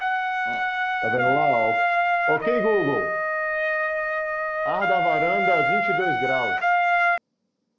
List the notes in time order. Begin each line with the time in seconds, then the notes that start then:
0.00 F#5
1.18 F5
2.41 D#5
4.81 F5
5.99 F#5
6.61 F5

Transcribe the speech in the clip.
ó. Tá vendo lá, ó? Ok, Google. Ar da varanda, 22 graus.